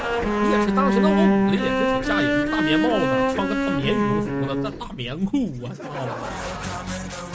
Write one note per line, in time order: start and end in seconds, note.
0.00 0.22 A#3
0.23 0.67 G#3
0.67 1.57 G3
1.58 2.03 C4
2.04 2.47 D4
2.47 2.90 D#4
2.90 3.35 C4
3.37 3.82 C#4
3.83 4.26 G#3
4.26 4.70 C#3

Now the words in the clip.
你也是当时那我捂的也是挺吓人，大棉帽子，穿个大棉羽绒服的，大大棉裤，我操！